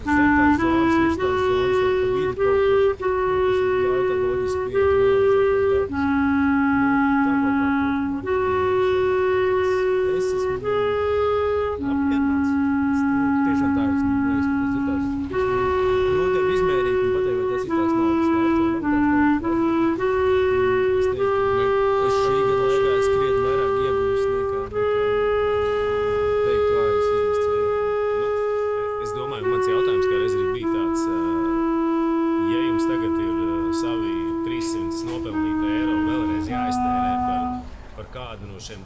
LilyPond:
\new Staff \with { instrumentName = "clarinet" } { \time 4/4 \tempo 4 = 51 d'8 e'8 fis'4 g'8 fis'4. | g'4 cis'2 fis'4~ | fis'4 gis'4 cis'2~ | cis'4 fis'2 e'4 |
d'8 e'8 fis'4 g'2~ | g'4 gis'2.~ | gis'4 fis'4 e'2~ | e'2 dis'4 b4 | }